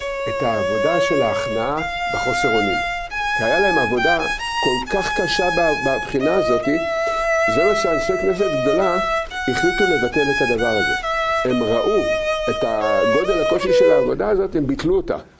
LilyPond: \new Staff \with { instrumentName = "violin" } { \time 4/4 \tempo 4 = 136 cis''1 | f''2. gis''4~ | gis''4 g''8 gis''8 ais''4 gis''4~ | gis''2 dis''4 e''4~ |
e''2. dis''4 | e''4 fis''2 gis''4 | fis''4 e''4 dis''2~ | dis''4 cis''4 dis''8. cis''16 b'4 | }